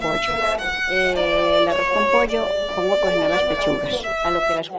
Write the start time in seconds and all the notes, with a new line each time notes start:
0.00 E5
0.58 F#5
1.15 D5
1.70 C#5
2.29 D5
4.03 E5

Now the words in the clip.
pollo. Eh, el arroz con pollo pongo a cocinar las pechugas. A lo que las